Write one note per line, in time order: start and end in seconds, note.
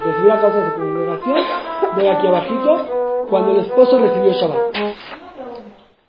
0.00 0.78 A4
0.78 1.19 G4
1.20 1.61 F4
1.62 2.03 E4
2.04 2.45 D4
2.45 2.86 C4
2.86 3.27 B3
3.29 3.67 A3
3.67 4.49 B3
4.52 4.73 A#3
4.73 4.94 G#3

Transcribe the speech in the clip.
Recibir a causa de su congregación, voy aquí abajito, cuando el esposo recibió Shabbat. Una pregunta.